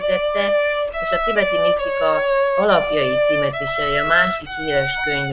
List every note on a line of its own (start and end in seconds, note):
0.00 0.88 D5
0.93 1.35 E5
1.35 1.78 D5
1.78 2.66 C#5
2.69 3.53 D5
3.53 4.41 E5
4.46 5.32 F#5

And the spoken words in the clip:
tette, és a tibeti misztika alapjai címet viseli a másik híres könyv,